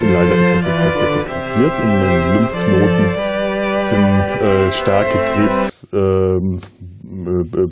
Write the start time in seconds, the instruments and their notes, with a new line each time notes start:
0.00 cello F3 F4, violin A4 C5
0.61 cello E3, violin B4 D5
0.94 cello D3
1.26 cello C3 G4, violin C5 E5
2.51 cello F3 A4, violin D5
3.14 cello G3 G4, violin B4
4.41 cello C4, violin C5 E5
4.76 cello B3
5.04 cello A3 C4
5.38 cello G3, violin B4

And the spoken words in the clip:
Und leider ist das jetzt tatsächlich passiert. In meinen Lymphknoten sind äh, starke Krebsbefälle